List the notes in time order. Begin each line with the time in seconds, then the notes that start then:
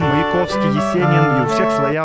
0.00 D4 F#4 A4 D5
0.49 G3 G4 B4
0.74 C#5 E5
0.98 D3 A4 D5 F5
1.44 A3 C#5 E5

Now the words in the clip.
Маяковский, Есенин, и у всех своя